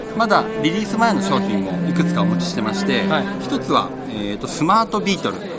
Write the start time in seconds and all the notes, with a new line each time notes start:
0.00 A3
0.83 G3
1.69 F3
2.51 G3
3.32 C3